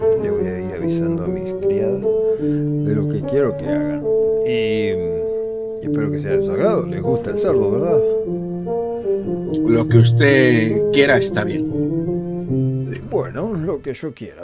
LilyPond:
\new Staff \with { instrumentName = "tuba" } { \time 4/4 \tempo 4 = 149 a8 gis8 fis4 e4 fis4 | g4 a4 d2 | cis'4 d'4 a2~ | a2~ a8 d4 g8~ |
g8 f4 ais8 gis8 g4 a8~ | a8 f4 ais4 g8 f8 dis8~ | dis8 ais,4 dis4 gis4 g8 | f8 dis8 d8 e8 f4 c4 | }